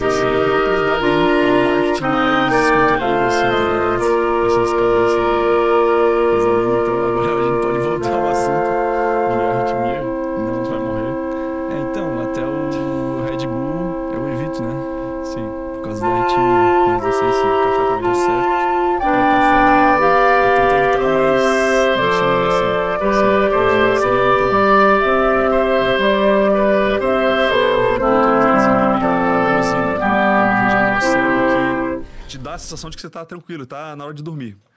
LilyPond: <<
  \new Staff \with { instrumentName = "flute" } { \time 4/4 \tempo 4 = 60 dis''4 ais''4 g''4 f''8 dis''8 | d''1 | f''2 g''2~ | g''1 |
a''4 ais''4 a''4 g''4 | f''4 e''4 d''2~ | d''4 e''4 d''4 e''8 a'8 | c''4 d''2 c''4 | }
  \new Staff \with { instrumentName = "oboe" } { \time 4/4 ais'2 dis''8 d''8 c''4 | ais'1 | c''1~ | c''1~ |
c''2. d''4~ | d''4 c''2 b'8 c''8 | d''4. c''4 b'8 c''4 | e'4 a'4 g'2 | }
  \new Staff \with { instrumentName = "clarinet" } { \time 4/4 g'4 f'4 dis'4 f'4~ | f'1~ | f'2 e'2~ | e'1 |
f'4 g'4 f'4 d'4 | g'2 a'4 g'4~ | g'1 | c'2 b4 e'4 | }
  \new Staff \with { instrumentName = "bassoon" } { \time 4/4 dis'4 d'4 c'8 ais8 a4 | ais1 | a2 c'2~ | c'1 |
f'4 e'4 f'4 b4~ | b4 c'4 f4 g8 a8 | b8 g8 c'4 g4 c'8 b8 | a8 g8 f4 g4 c4 | }
>>